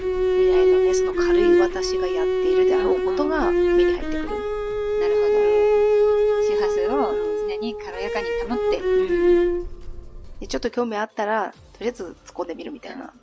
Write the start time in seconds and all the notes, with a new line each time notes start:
0.00 F#4
1.14 F4
1.71 F#4
3.40 F4
4.01 D#4
4.26 G#4
7.92 A#4
8.50 G#4
8.79 F#4
9.07 F4